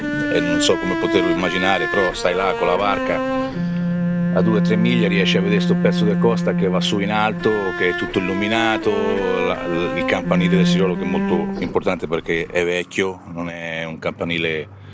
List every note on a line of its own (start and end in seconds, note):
0.00 0.69 D4
0.69 1.39 E4
1.41 2.12 F4
2.13 2.80 A#3
2.80 3.50 C4
3.54 7.39 F3
7.39 8.10 F4
8.12 8.82 E4
8.82 9.17 A3
9.18 9.54 B3
9.55 10.24 C4
10.24 10.93 F3
10.93 11.63 G3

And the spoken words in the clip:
e non so come poterlo immaginare, però stai là con la barca a 2-3 miglia riesci a vedere questo pezzo del costa che va su in alto, che è tutto illuminato, la, il campanile del Sirolo che è molto importante perché è vecchio, non è un campanile